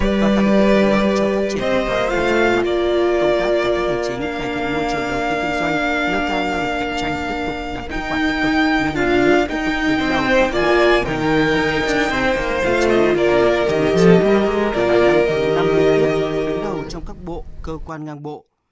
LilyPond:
<<
  \new Staff \with { instrumentName = "violin" } { \time 4/4 \tempo 4 = 114 d''2. dis''4 | f''4 d''2. | f''1~ | f''2. g''4~ |
g''4 f''4 g''2 | gis''4 g''2. | f''8 dis''8 d''4 dis''2 | d''4 dis''2. | }
  \new Staff \with { instrumentName = "violin" } { \time 4/4 b'2. c''4~ | c''4 ais'2.~ | ais'1~ | ais'1~ |
ais'2. c''4 | d''4 ais'2 c''4~ | c''4 ais'4. a'8 ais'4~ | ais'1 | }
  \new Staff \with { instrumentName = "viola" } { \time 4/4 g'1 | f'1 | d'1~ | d'2. dis'4~ |
dis'4 f'4 dis'2 | f'4 dis'2. | f'2 g'2 | f'4 g'2. | }
  \new Staff \with { instrumentName = "cello" } { \time 4/4 g2. c'8 ais8 | a4 ais2.~ | ais1~ | ais2. dis'4~ |
dis'4 d'4 dis'4 c'4 | ais4 dis4 dis'8 d'8 c'8 ais8 | a4 ais4 dis8 f8 g8 gis8 | ais4 dis2. | }
>>